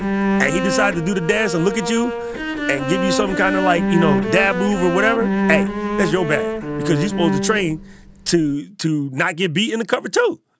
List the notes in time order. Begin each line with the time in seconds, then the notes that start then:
0.00 G3
0.44 C4
0.93 A#3
2.36 D#4
2.57 D4
2.78 C4
3.30 D4
3.77 G3
4.23 A3
4.48 B3
4.72 C4
5.19 G3
5.66 G#3
6.14 A3
6.61 D3
7.09 G3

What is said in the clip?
and he decided to do the dance and look at you and give you some kind of like, you know, dab move or whatever, hey, that's your bad. Because you're supposed to train to to not get beat in the cover too.